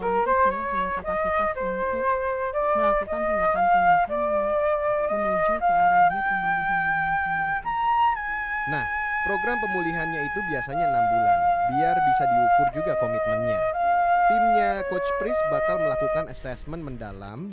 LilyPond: \new Staff \with { instrumentName = "flute" } { \time 4/4 \tempo 4 = 118 ais'8 c''8 cis''4 dis''4 c''4~ | c''4 d''4 dis''4 f''4 | d''2 dis''4 f''4 | g''2. ais''4 |
gis''1~ | gis''4 f''2 fis''4 | f''4 dis''2 f''4~ | f''4 cis''4 dis''2 | }